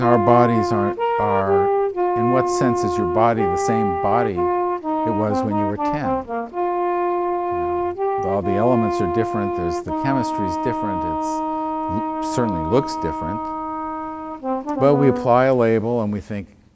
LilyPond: \new Staff \with { instrumentName = "saxophone" } { \time 4/4 \tempo 4 = 125 f'2 ais'4 g'4 | f'2. g'4~ | g'4 f'4 dis'4 c'8 dis'8 | d'8 c'8 ais8 f'2~ f'8~ |
f'8 g'4 f'2~ f'8~ | f'8 dis'2.~ dis'8~ | dis'1~ | dis'2 c'8 d'16 c'16 b4 | }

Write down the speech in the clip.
Our bodies are, are, in what sense is your body the same body it was when you were 10? You know, all the elements are different, there's the chemistry is different, it certainly looks different. But we apply a label and we think,